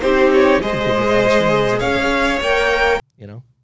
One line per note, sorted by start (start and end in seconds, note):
0.00 0.60 C4
0.00 0.61 D#4
0.00 0.62 G4
0.00 0.30 C5
0.33 0.61 C#5
0.60 1.80 G#3
0.60 2.41 G#4
0.60 1.79 C5
0.60 1.79 D#5
1.79 2.40 C#4
1.79 2.98 C#5
1.79 2.39 F5
2.40 3.00 A#3
2.40 3.00 A#4
2.40 3.00 G5